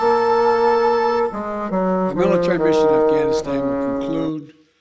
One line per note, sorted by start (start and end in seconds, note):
0.00 1.29 A#3
1.32 1.70 G#3
1.70 2.13 F#3
2.15 2.57 F3
2.57 3.42 D#3
3.43 4.29 C#3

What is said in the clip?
Our military mission in Afghanistan will conclude